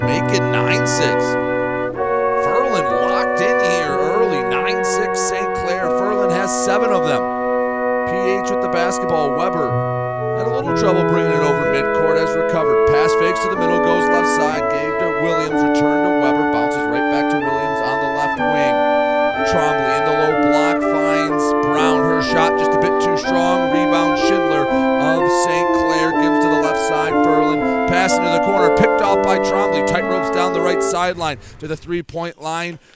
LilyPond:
<<
  \new Staff \with { instrumentName = "trumpet" } { \time 4/4 \tempo 4 = 62 b'2 cis''4 d''4 | cis''2 dis''2~ | dis''2. b'4~ | b'4 cis''4 d''4 e''4 |
fis''4. g''8 a''4 g''4~ | g''4 f''8 e''8 d''2 | g''2 a''4. g''8 | f''2 e''2 | }
  \new Staff \with { instrumentName = "horn" } { \time 4/4 fis'2 cis''4. b'8 | ais'2 b'2~ | b'2~ b'8 a'8 gis'4 | b'4 a'4 gis'4 a'4~ |
a'2. d''4 | e''4 d''4 a'4 g'4 | c''2. a'4~ | a'4 d''8 c''8 b'4 a'8 g'8 | }
  \new Staff \with { instrumentName = "trombone" } { \time 4/4 d'2 fis'2~ | fis'1~ | fis'2. e'4~ | e'2 d'4 e'4 |
d'2 e'4 d'4 | a'4. g'8 f'8 e'8 d'4 | e'8 f'8 g'8 e'8 f'4 e'4 | f'8 e'8 d'2 cis'4 | }
  \new Staff \with { instrumentName = "tuba" } { \time 4/4 b,4 b4 ais4 b4 | fis2 b2~ | b2 b,4 e4 | gis4 a4 b4 cis'4 |
d'2 cis'4 b4 | cis'4 d'4. c'8 b4 | c'8 d'8 e'8 c'8 f'8 e'8 d'8 cis'8 | d'8 c'8 b8 a8 g4 a4 | }
>>